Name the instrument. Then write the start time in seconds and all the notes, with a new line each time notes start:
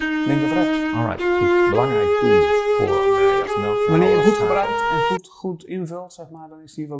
violin
0.00 D#4
1.19 F4
1.75 G#4
2.87 G4
3.47 G#4
4.62 A#4